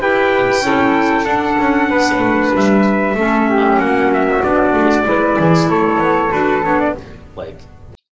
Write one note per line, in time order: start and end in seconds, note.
0.00 0.61 E4
0.00 0.63 G4
0.00 0.63 B4
0.00 1.24 G5
0.61 1.24 C#4
0.61 1.25 E4
0.61 1.89 A4
1.24 3.14 D4
1.24 1.57 D4
1.24 2.51 F#5
1.58 1.90 C#4
1.89 2.18 B3
1.89 3.16 B4
2.18 2.50 A3
2.54 3.14 G3
2.54 3.79 E5
3.14 3.78 A3
3.14 4.44 C#4
3.14 3.48 A4
3.49 3.79 G4
3.78 4.41 A#3
3.78 5.06 F#4
3.78 4.11 F#5
4.13 4.43 E5
4.43 4.72 B3
4.43 5.04 D4
4.43 5.69 D5
4.72 5.04 A3
5.04 5.37 G#3
5.04 6.30 E4
5.04 5.37 B4
5.37 5.69 E3
5.37 5.68 G#4
5.69 5.98 A3
5.69 6.95 A4
5.69 6.31 C#5
5.98 6.29 B3
6.30 6.63 D4
6.30 6.62 F#4
6.30 6.63 B4
6.63 6.95 B3
6.63 6.94 D4
6.63 6.79 C#5
6.79 6.95 D5